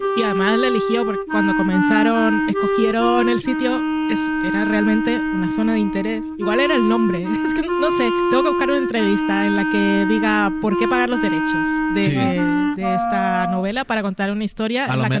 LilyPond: \new Staff \with { instrumentName = "clarinet" } { \time 4/4 \tempo 4 = 141 g'2. dis'4 | d'4 dis'4 g'4 f'4 | dis'1~ | dis'2. f'4~ |
f'4 dis'4 f'2~ | f'4 dis'2.~ | dis'4 f'4 dis'2~ | dis'8 c'8 d'4 ais2 | }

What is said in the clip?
Y además la eligió porque cuando comenzaron, escogieron el sitio, es, era realmente una zona de interés. Igual era el nombre. Es que no sé, tengo que buscar una entrevista en la que diga por qué pagar los derechos de, de esta novela para contar una historia A en la que